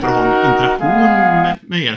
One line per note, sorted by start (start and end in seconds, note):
0.00 0.78 D#4
0.00 0.79 F#4
0.00 0.78 A#4
0.00 0.77 F#5
0.78 1.55 G#3
0.78 1.55 B3
0.78 1.55 G#4
0.78 1.55 F5